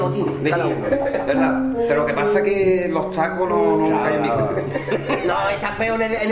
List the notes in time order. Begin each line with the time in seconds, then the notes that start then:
0.00 C#3
0.90 C#4
1.32 C4
1.73 A#3
2.16 G#3
2.62 F#3
3.47 G#3
4.34 C#3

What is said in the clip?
botines. De cada niño, uno. ¿verdad? Pero lo que pasa es que los tacos no, no caen bien. No, está feo en el, en